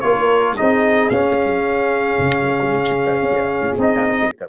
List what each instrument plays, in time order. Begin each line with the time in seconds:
0.00 tuba A#3, trombone F4, horn A#4, trumpet C#5
0.56 tuba C4, trombone D#4, horn G#4, trumpet D#5
1.09 tuba C#4, trombone C#4, trumpet F5
2.18 tuba C#3
3.22 tuba C#4
3.77 tuba C4, trombone D#4, trumpet D#5